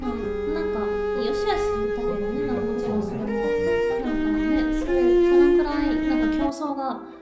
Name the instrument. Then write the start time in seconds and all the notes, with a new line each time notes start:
viola
0.02 G#4
3.27 A#4
4.04 D#4
4.86 F4
5.69 D#4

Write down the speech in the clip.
まあなんか良し悪しだけどねなんかもちろんそれもねそれそのくらいなんか競争が